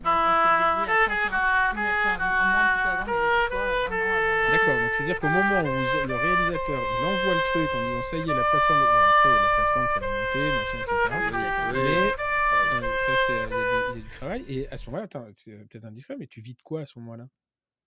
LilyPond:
\new Staff \with { instrumentName = "oboe" } { \time 4/4 \tempo 4 = 138 e'2 a'8 gis'8 fis'4 | gis'4 fis'2 ais'4 | b'4 a'2. | g'4 c''4 d''4 c''4~ |
c''2. d''4~ | d''2. c''4~ | c''4 ais'8 gis'8 g'4 c''4 | d''4. c''4. b'4 | }